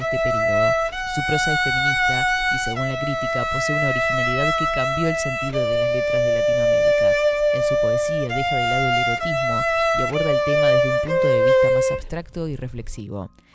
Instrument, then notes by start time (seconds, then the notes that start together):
violin
0.00 E5
0.91 F#5
2.75 E5
5.53 D5
8.29 F5
9.20 E5
10.13 D5
11.08 C5